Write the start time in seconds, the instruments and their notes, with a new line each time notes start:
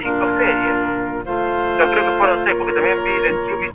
0.00 bassoon A#2, clarinet D4, oboe F4, flute A#4
1.24 bassoon A3, clarinet F4, oboe C5, flute F5
2.48 bassoon A#3, oboe A#4, flute C#5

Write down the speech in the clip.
cinco series. No, creo que fueron seis, porque también vi The True Be